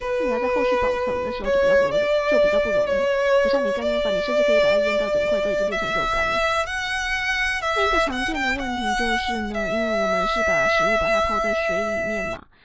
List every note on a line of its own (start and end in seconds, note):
0.00 1.43 B4
1.44 1.90 C#5
1.90 2.86 D5
2.86 3.81 C#5
3.81 5.71 D5
5.71 6.66 E5
6.66 7.61 F#5
7.61 8.09 E5
8.12 8.34 F#5
8.34 8.58 G5
8.58 9.53 F#5
9.53 12.37 E5